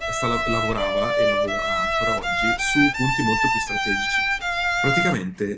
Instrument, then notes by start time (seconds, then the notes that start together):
violin
0.00 E5
0.77 D5
1.47 E5
2.23 F5
2.58 G5
2.93 A5
3.67 G5
4.40 F5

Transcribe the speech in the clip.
sta, lavorava e lavora ancora oggi su punti molto più strategici praticamente,